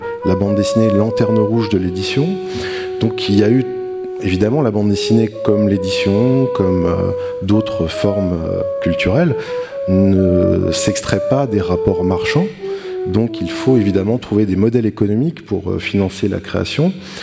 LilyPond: \new Staff \with { instrumentName = "horn" } { \time 4/4 \tempo 4 = 136 ais'8 b'8 cis''4. b'4 ais'8 | fis'1~ | fis'2. gis'4 | cis''4 b'2.~ |
b'4 cis''4 dis''4 cis''4~ | cis''4 a'8 b'8 cis''4 d''4 | cis''4 d''4 a'2~ | a'8 g'8 fis'4 e'2 | }